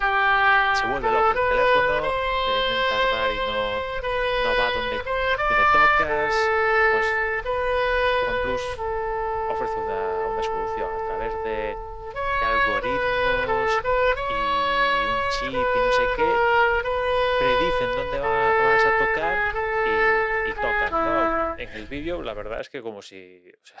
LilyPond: \new Staff \with { instrumentName = "oboe" } { \time 4/4 \tempo 4 = 89 g'4. a'8 b'4 c''4~ | c''2 b'4. c''8 | d''4 a'2 b'4~ | b'4 a'2.~ |
a'2 cis''4 b'4 | a'8 b'8 cis''2 b'4 | ais'4 b'2 a'4~ | a'8 gis'8 a'4. gis'8 e'4 | }